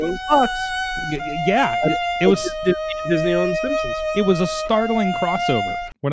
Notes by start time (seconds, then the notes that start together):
0.00 F#5
1.18 F5
2.33 D#5
4.71 F5